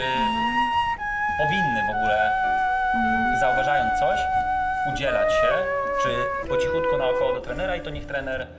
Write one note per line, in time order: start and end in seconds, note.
0.00 0.95 A#5
0.98 1.91 G#5
1.91 5.00 F#5
5.03 5.50 D#5
5.50 6.45 C#5
6.47 7.42 B4